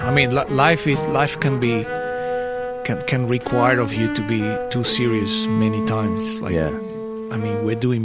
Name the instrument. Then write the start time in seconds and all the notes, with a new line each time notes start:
double bass
0.00 B3
0.47 G#3
0.93 D#3
1.40 G#3
1.63 A#3
1.83 B3
3.45 C#4
3.94 D4
4.39 B3
4.87 A3
7.38 A#3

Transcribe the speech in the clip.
i mean life is life can be can can require of you to be too serious many times like Yeah. i mean we're doing